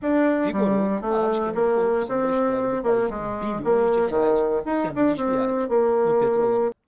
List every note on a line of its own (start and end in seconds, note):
0.02 0.52 D4
0.52 1.01 G3
1.01 1.53 A3
1.54 2.06 A#3
2.08 2.83 C4
2.83 3.09 A#3
3.09 3.61 G#3
3.63 4.09 A#3
4.09 4.61 D#3
4.65 4.91 D#4
4.95 5.17 D4
5.17 5.68 C4
5.68 6.72 A#3